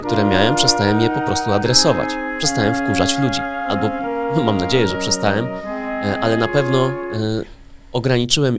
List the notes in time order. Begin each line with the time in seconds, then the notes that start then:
0.00 D4 F4 A#4 F5
0.81 D#4 F#5
1.62 C4 G#4 G#5
2.43 C#4 F5
3.64 C4
4.02 A#3 A#4
4.42 G#3
4.82 F#3 D#5
5.62 G#3 C4 G#4
6.43 C#3 F4 C#5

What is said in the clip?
które miałem, przestałem je po prostu adresować. Przestałem wkurzać ludzi. Albo mam nadzieję, że przestałem, e, ale na pewno e, ograniczyłem